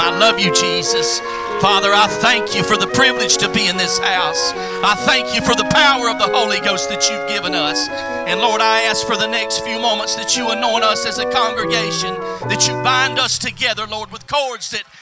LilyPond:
<<
  \new Staff \with { instrumentName = "trumpet" } { \time 4/4 \tempo 4 = 145 ais'4 c''4 cis''2 | dis''4 b'4 cis''4 dis''4 | fis''2 gis''4 fis''4~ | fis''4 gis''4 fis''2 |
f''2 fis''8 gis''4. | a''1~ | a''4 g''4 fis''4 d''4 | cis''2 b'2 | }
  \new Staff \with { instrumentName = "horn" } { \time 4/4 f'2. ais'4~ | ais'4 gis'4 fis'2~ | fis'4 ais'4 b'4 ais'4 | dis''2. c''4 |
cis''2 a'8 b'8 cis''4~ | cis''1~ | cis''4 d''4 cis''4 b'4~ | b'4 ais'4 fis'2 | }
  \new Staff \with { instrumentName = "trombone" } { \time 4/4 cis'4 c'4 ais4 f'4 | dis'2 cis'4 b4 | cis'4 fis'4. f'8 fis'4~ | fis'4 dis'2 gis'4~ |
gis'2 fis'4 e'4~ | e'1~ | e'2 fis'2 | g'4 fis'8 e'8 d'2 | }
  \new Staff \with { instrumentName = "tuba" } { \time 4/4 ais4 a4 ais4. gis8 | g4 gis4 ais4 b4 | ais4 fis4 cis'4 fis4 | b4 c'2 gis4 |
cis'2 d'4 cis'8 b8 | a1~ | a4 b4 ais4 b4 | e4 fis4 b,2 | }
>>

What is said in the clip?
I love you, Jesus. Father, I thank you for the privilege to be in this house. I thank you for the power of the Holy Ghost that you've given us. And Lord, I ask for the next few moments that you anoint us as a congregation, that you bind us together, Lord, with cords that